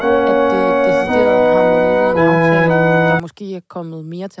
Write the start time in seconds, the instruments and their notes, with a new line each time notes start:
0.00 tuba A#3, trombone C#4, horn C#5, trumpet F#5
1.06 tuba B3, trombone D#4, horn B4
2.15 tuba E3, trombone E4, trumpet G#5
2.66 trombone D#4, trumpet F#5